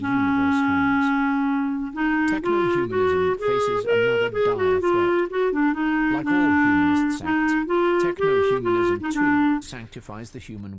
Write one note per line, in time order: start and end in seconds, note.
0.00 1.92 C#4
1.93 2.41 D#4
2.41 2.88 F4
2.88 3.36 F#4
3.38 3.83 G#4
3.83 4.31 A#4
4.32 4.55 G#4
4.55 4.79 F#4
4.80 5.28 F4
5.30 5.52 F#4
5.52 5.73 D4
5.73 6.21 D#4
6.22 7.18 D4
7.22 7.66 D#4
7.66 8.14 F4
8.17 8.61 G4
8.61 8.97 F4
9.00 9.12 D#4
9.12 9.60 D4